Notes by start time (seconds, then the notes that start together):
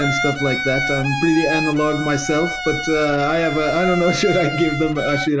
0.00 F5
0.35 F#5
1.03 G#5
1.76 F#5
3.18 F5
4.95 F#5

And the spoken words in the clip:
and stuff like that. I'm pretty analog myself, but uh, I have a. I don't know. Should I give them? Uh, should